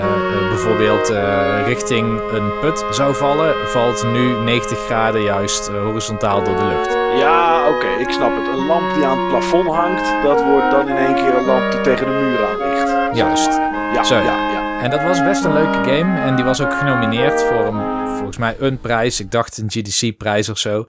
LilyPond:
<<
  \new Staff \with { instrumentName = "flute" } { \time 4/4 \tempo 4 = 105 cis''4 dis''4 f''4 dis''4~ | dis''1~ | dis''2. fis''4~ | fis''4 gis''2 ais''4~ |
ais''4 gis''4 fis''4 f''4 | dis''2 f''4 g''4 | gis''2 f''4 dis''4~ | dis''4 cis''4 ais'4 gis'4 | }
  \new Staff \with { instrumentName = "oboe" } { \time 4/4 ais'4 c''4 cis''4 c''4~ | c''1~ | c''2. cis''4~ | cis''4 dis''4 cis''2~ |
cis''4 c''4 ais'4 gis'8 cis''8~ | cis''4 c''4 cis''8 c''8 ais'4 | c''2 gis'4 ais'4 | gis'8 fis'8 f'4 g'4 dis'4 | }
  \new Staff \with { instrumentName = "clarinet" } { \time 4/4 fis'2 gis'2~ | gis'1~ | gis'2. fis'4~ | fis'2 f'4 fis'4 |
f'4 dis'4 cis'8 dis'8 f'4 | ais'4 gis'2 dis'4~ | dis'2 cis'2 | c'4 cis'8 c'8 ais4 c'4 | }
  \new Staff \with { instrumentName = "bassoon" } { \time 4/4 fis4 f8 dis8 cis4 gis4~ | gis1~ | gis2. a4 | ais4 b4 cis'4 fis4~ |
fis4 gis4 ais8 c'8 cis'4 | g4 gis4 cis'4 dis'4 | gis2 cis'4 g4 | gis4 cis4 dis4 gis,4 | }
>>